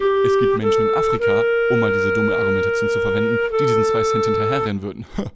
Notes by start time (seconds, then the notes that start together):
0.00 G4
0.61 A4
1.19 A#4
3.50 A4